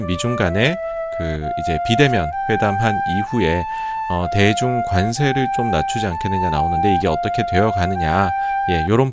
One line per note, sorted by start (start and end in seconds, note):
0.00 0.43 D5
0.43 1.36 E5
1.40 2.31 F5
2.31 3.25 G5
3.25 4.19 A5
4.19 5.13 F5
5.14 6.08 G5
6.09 6.56 A5
6.56 7.03 G5
7.03 7.94 F5
7.94 8.88 G5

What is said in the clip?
미중 간의 그 이제 비대면 회담한 이후에 어 대중 관세를 좀 낮추지 않겠느냐 나오는데 이게 어떻게 되어 가느냐 예 요런